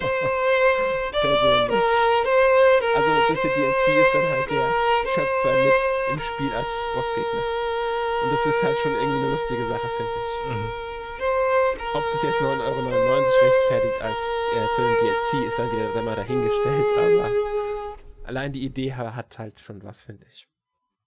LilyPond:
\new Staff \with { instrumentName = "violin" } { \time 4/4 \tempo 4 = 107 c''2 d''4 ais'4 | c''4 ais'4 c''2 | ais'4 c''2 ais'4~ | ais'1~ |
ais'1 | c''4 ais'2 c''4~ | c''4 ais'2.~ | ais'4 gis'2. | }